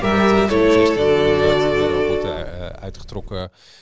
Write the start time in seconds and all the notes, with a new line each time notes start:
0.00 G3 G4 A#4 E5
0.49 A3 E4 A4 C#5
0.95 D3 F#4 D5